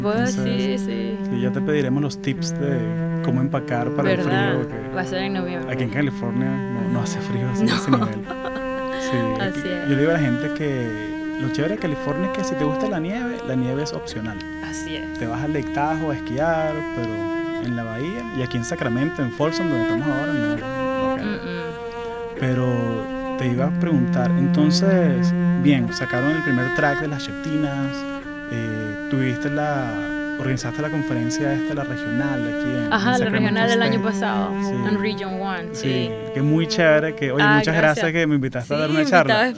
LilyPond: \new Staff \with { instrumentName = "cello" } { \time 4/4 \tempo 4 = 51 g2 e4 d4 | c4 g2 c'4 | d'4 dis'4 c'4 ais4 | dis'2 e'4 f'4~ |
f'8 e'8 d'8 c'8 ais4 c'4 | f2 f'4 cis'4 | d'2 dis'4 d'4 | g2 a2 | }